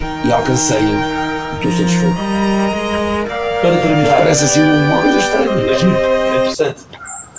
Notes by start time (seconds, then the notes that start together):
0.00 D#3 D#4 A#4 G5
1.60 F3 A#5
2.15 G3 A#4 D#5
2.72 G#3
3.27 A#3 D5 F5
4.35 B3 G4 G5
5.45 C4 C5 D#5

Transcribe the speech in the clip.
E alcancei-o. Estou satisfeito. Para terminar. Parece assim uma coisa estranha. É é? giro, é interessante.